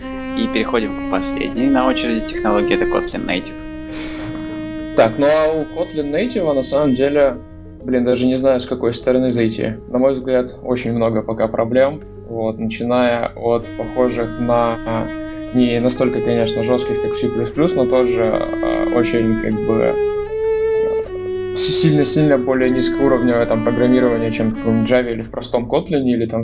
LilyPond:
\new Staff \with { instrumentName = "viola" } { \time 4/4 \tempo 4 = 77 c'4 cis'4 dis'4 f'4 | dis'1~ | dis'2 gis'2~ | gis'1~ |
gis'4. dis'2~ dis'8~ | dis'8 gis'2 fis'4 e'8~ | e'4 gis'4 a'4 fis'4~ | fis'4 e'4 d'4. cis'8 | }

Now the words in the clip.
И переходим к последней на очереди технологии, это Kotlin Native. Так, ну а у Kotlin Native на самом деле Блин, даже не знаю, с какой стороны зайти. На мой взгляд, очень много пока проблем. Вот, начиная от похожих на не настолько, конечно, жестких, как C++, но тоже э, очень, как бы, сильно-сильно более низкоуровневое там программирование, чем в каком-нибудь Java или в простом Kotlin или там